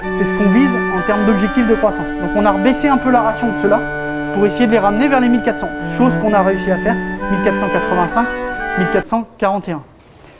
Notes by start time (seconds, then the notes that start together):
0.00 F#3 F#4 D5 A5
0.94 B3 D4 G5
1.42 C#4
1.86 D4 A4 F#5
2.79 D3
5.79 E3
6.25 F#3 A5
7.18 G3 B4 G5
7.64 A3
8.09 B3 F#4 F#5
8.56 A3 G4